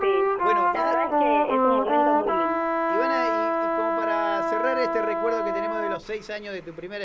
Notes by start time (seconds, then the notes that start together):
0.00 G4
0.39 F4
0.75 E4
1.10 D4
1.49 C4
1.87 D4
2.27 E4